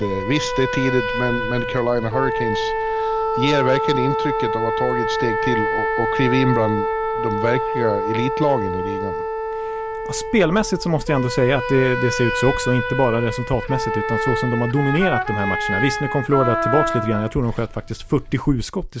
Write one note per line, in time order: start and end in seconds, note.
0.00 2.11 B4
2.11 11.06 A4
11.06 13.68 B4
13.68 14.73 A4
14.74 14.99 G#4
14.99 15.24 F#4
15.24 16.29 G#4
16.29 17.34 E4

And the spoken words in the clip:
eh, visst det är tidigt, men, men Carolina Hurricanes ger verkligen intrycket av att ha tagit steg till och, och kliva in bland de verkliga elitlagen i ligan. Ja, spelmässigt så måste jag ändå säga att det, det, ser ut så också, inte bara resultatmässigt utan så som de har dominerat de här matcherna. Visst, nu kom Florida tillbaka lite grann, jag tror de sköt faktiskt 47 skott till